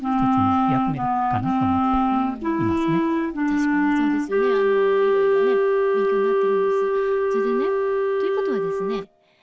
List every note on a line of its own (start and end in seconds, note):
0.00 0.94 C4
0.94 1.41 B3
1.41 2.36 C4
2.41 3.32 E4
3.32 4.28 D4
4.28 9.04 G4